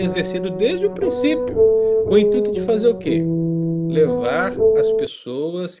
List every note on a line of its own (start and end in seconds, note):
0.00 1.00 F#3
1.01 1.52 B3
1.54 2.05 A3
2.06 2.54 G#3
2.54 3.05 F#3
3.06 4.05 E3
4.05 4.56 B3
4.58 5.07 A3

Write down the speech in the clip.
exercido desde o princípio com o intuito de fazer o quê? Levar as pessoas